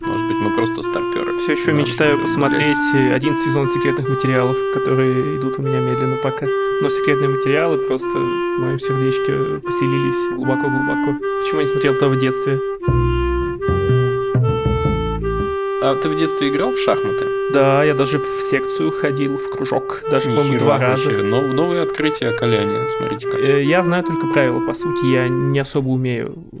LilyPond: \new Staff \with { instrumentName = "clarinet" } { \time 4/4 \tempo 4 = 75 e'4 f'4. e'8 d'4 | e'8 f'8 g'2 a'4 | g'2 f'4 g'4 | f'4 d'4 g'2 |
f'4 g'4 a'4 g'4~ | g'1~ | g'4 a'4 g'4. a'16 ais'16 | a'4 g'8 f'8 e'4 f'4 | }